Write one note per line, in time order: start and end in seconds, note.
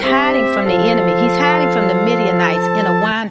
0.00 0.64 C4
0.00 0.64 G4
0.00 3.09 C5
0.00 0.65 E5
0.64 3.12 F3
0.64 3.12 A4
0.64 2.51 F5
2.52 3.12 A5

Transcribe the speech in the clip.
hiding from the enemy. He's hiding from the Midianites in a wine